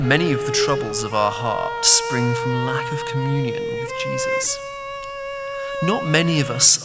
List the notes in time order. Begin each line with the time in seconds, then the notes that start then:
0.03 G#4
1.10 A#4
3.88 C5
4.45 C#5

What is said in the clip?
many of the troubles of our heart spring from lack of communion with Jesus. Not many of us